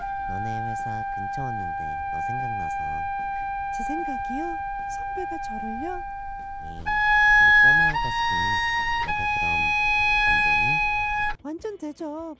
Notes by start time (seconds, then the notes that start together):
0.00 G5
6.85 G#5
7.93 A#5
9.07 G#5